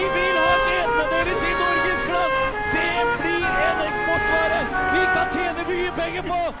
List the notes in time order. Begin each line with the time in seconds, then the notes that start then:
0.00 C5
0.84 A#4
1.03 C5
1.26 C#5
2.10 C5
2.52 G#4
2.95 A#4
3.19 G#4
3.40 F#4
3.86 G#4
4.71 F#4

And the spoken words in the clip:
vil ha genene deres i norgesglass! Eksportvare vi kan tjene mye penger på!